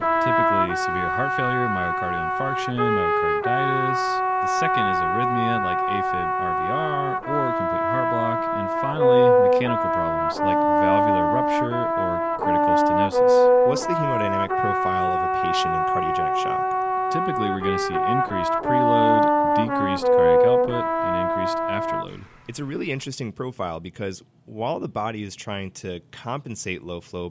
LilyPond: \new Staff \with { instrumentName = "trombone" } { \time 4/4 \tempo 4 = 87 e'4 fis'2. | gis'4 fis'2.~ | fis'2~ fis'8 e'4.~ | e'4 b4 e'4 d'4~ |
d'4 e'4 d'4 b4 | e'4 fis'2.~ | fis'4. g'8 fis'8 e'8 d'4~ | d'8 cis'8 b4 e'2 | }